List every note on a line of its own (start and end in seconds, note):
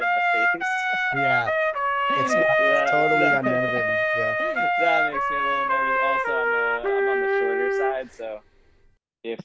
0.00 0.57 F5
0.59 1.15 F#5
1.15 1.44 F5
1.45 1.73 D#5
1.74 2.28 C#5
2.28 2.85 D#5
2.85 3.41 F5
3.42 4.55 D#5
4.55 5.11 F5
5.12 5.68 C#5
5.68 6.24 C5
6.24 6.81 A#4
6.84 7.97 G4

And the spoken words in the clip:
in the face. yeah. It's, it's That- totally that- unnerving. Yeah, that makes me a little nervous. Also, I'm a I'm on the shorter side, so if